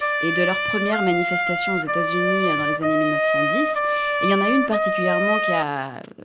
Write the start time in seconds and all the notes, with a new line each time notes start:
0.00 D5
0.92 F5
1.87 D5
2.81 D#5
3.74 D5
4.71 D#5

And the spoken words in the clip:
et de leur première manifestation aux États-Unis euh, dans les années 1910. Et il y en a une particulièrement qui a